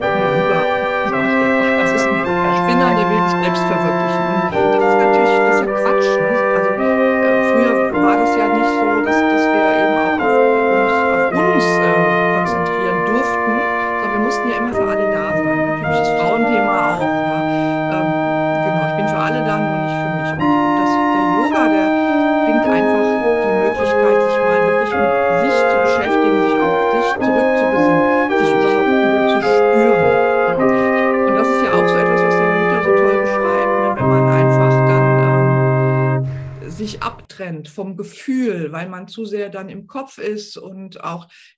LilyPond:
<<
  \new Staff \with { instrumentName = "trumpet" } { \time 4/4 \tempo 4 = 53 g''4 e''4 a''2 | g''16 f''8. d''4 dis''4 f''4 | g''4 f''4 dis''4 d''4~ | d''4 dis''4 f''4 g''4~ |
g''2 ais''4 g''4 | gis''2 f''4 g''4 | gis''4 g''4 f''4 dis''8 d''8~ | d''2 c''2 | }
  \new Staff \with { instrumentName = "horn" } { \time 4/4 d''4 c''2. | ais'4 b'4 c''4 ais'4~ | ais'4 c''4 a'4 ais'4~ | ais'1~ |
ais'1 | gis'8 ais'8 c''4 cis''8 c''8 ais'4 | c''4 ais'8 dis''8 c''2~ | c''4 b'4 g'2 | }
  \new Staff \with { instrumentName = "trombone" } { \time 4/4 g'2 f'4 e'4 | d'4 g'2 f'4 | dis'4 c'4 f'2~ | f'4 dis'4. d'8 dis'4~ |
dis'2 f'4 dis'4~ | dis'4 gis'2 g'8 f'8 | dis'8 f'8 g'4 gis'4 g'4 | gis'4 g'8 f'8 dis'2 | }
  \new Staff \with { instrumentName = "tuba" } { \time 4/4 b4 c'4 f2 | g2 c'4 d'4 | dis'4 a4 f4 ais4~ | ais8 gis8 g8 dis8 ais4 dis4~ |
dis2 d'4 dis'8 d'8 | c'8 ais8 gis4 cis'8 ais8 dis'8 cis'8 | c'8 d'8 dis'8 c'8 gis8 ais8 c'4 | f4 g4 c2 | }
>>